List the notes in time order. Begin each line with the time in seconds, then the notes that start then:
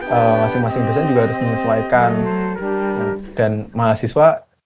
0.00 B3 D4 G4 G5
0.63 C4 D#5
1.92 F#3 A3 A4
2.25 C5
2.55 G3 D4 G4 A#4